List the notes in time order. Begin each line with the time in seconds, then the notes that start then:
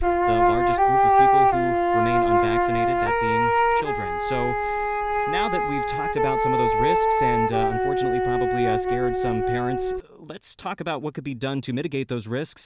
0.01 F4
0.77 G4
1.52 F4
3.06 A#4
3.84 G#4
6.15 A4
7.50 G4
7.69 F#4